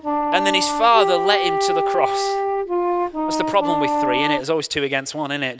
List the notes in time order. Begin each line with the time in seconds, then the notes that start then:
0.00 D4
0.91 G4
2.65 F4
3.10 D#4
3.55 D4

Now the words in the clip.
and then his Father led him to the cross. That's the problem with three, isn't it? There's always two against one, innit?